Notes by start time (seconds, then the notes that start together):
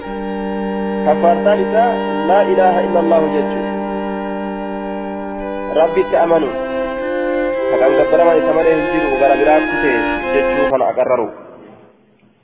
0.00 G3 D4 A#4 G5
5.39 B4
6.44 C4 E4 C5
7.00 D4 F4
7.53 E4 G4
8.05 C4 E4
8.58 F4 G#5
9.16 D#4
9.65 D4 A#4
10.21 C4 C5